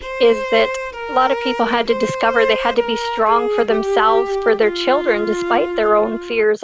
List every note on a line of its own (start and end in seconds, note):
0.01 0.92 C5
0.92 1.84 A#4
1.87 2.75 C5
2.75 3.21 A#4
3.26 3.68 G#4
3.68 4.60 G4
4.60 6.44 F4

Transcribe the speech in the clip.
is that a lot of people had to discover they had to be strong for themselves, for their children, despite their own fears